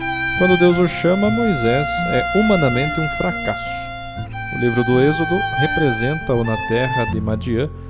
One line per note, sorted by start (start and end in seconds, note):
0.00 0.69 G5
0.69 4.26 F5
4.32 6.44 G5
6.44 7.13 A5